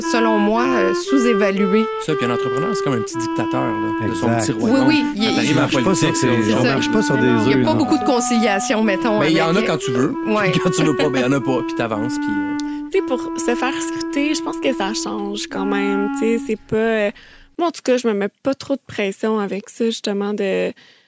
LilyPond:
\new Staff \with { instrumentName = "clarinet" } { \time 4/4 \tempo 4 = 116 e'4 f'4 g'4 a'4 | g'2 e'2~ | e'4 d'4 c'8 d'8 e'4~ | e'4 d'2 b4~ |
b4 e'4 fis'4 g'8 e'8 | fis'2 e'4 d'4~ | d'4 e'2.~ | e'2 cis'2 | }